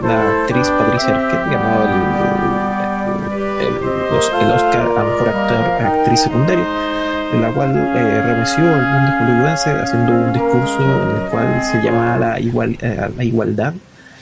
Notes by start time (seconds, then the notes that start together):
0.00 A3 E4 A4 C5
0.48 B3 D4 G4 D5
0.96 C4 E5
1.45 G3 B3 D5
3.30 G4 B4
3.80 C4 C5 D#5
4.10 A#3
4.30 A3 F4 F5
4.78 A#3 A#4 D5
5.02 G#3
5.29 G3 A#3 D#5
5.56 F3 F5
5.81 D#3 D#4 G5
6.28 G#3 C5 D#5
7.53 F5
7.73 C#3 C#4 G#4
9.35 C#4
10.07 C4
10.34 A#3 A#4
10.59 G#3
10.83 F#3 D#5
11.30 G#3 C4 G#4
11.80 C#3 F4 C#5